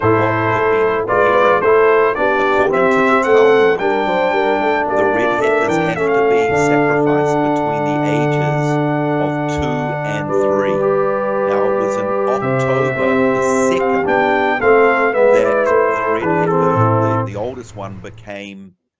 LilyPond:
<<
  \new Staff \with { instrumentName = "trumpet" } { \time 4/4 \tempo 4 = 111 c''2 d''4 c''4 | d''4 e''4 fis''4 g''4~ | g''4 d''4 e''8 g''8 e''16 f''8.~ | f''4 fis''2.~ |
fis''2. d''4~ | d''2. e''4~ | e''4. f''8 g''4 f''4 | e''8 d''8 c''4 b'8 a'4. | }
  \new Staff \with { instrumentName = "horn" } { \time 4/4 a'2 b'4 a'4 | g'2 a'4 ais'8 c''8 | ais'8 a'8 g'8 f'8 ais'4 a'4~ | a'1~ |
a'2. b'4~ | b'2. c''4 | g'2. a'4 | b'4. a'8 gis'4 e'4 | }
  \new Staff \with { instrumentName = "trombone" } { \time 4/4 e'2 f'4 e'4 | d'4 c'2 d'4~ | d'2. cis'4 | d'1~ |
d'1 | g'1 | c'2 d'4 c'4 | b8 e'4. d'8 c'4. | }
  \new Staff \with { instrumentName = "tuba" } { \time 4/4 a,4 a4 gis4 a4 | b4 c'4 a4 g8 fis8 | g8 a8 ais4 a8 e8 a4 | d1~ |
d2. g4~ | g2. c4 | c'2 b4 a4 | gis4 a4 e4 a,4 | }
>>